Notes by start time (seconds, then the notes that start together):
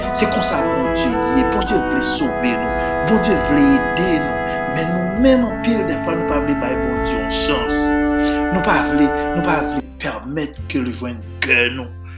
0.00 G#3 B3 B4 E5
0.56 E3 E4 A4
0.83 G#4
1.08 B3 A4 F#5
1.64 B2 D#4 F#4
2.17 E3 B3 G#4 E5
5.47 A3 C#4 A4
7.63 D4 F#5
8.74 D3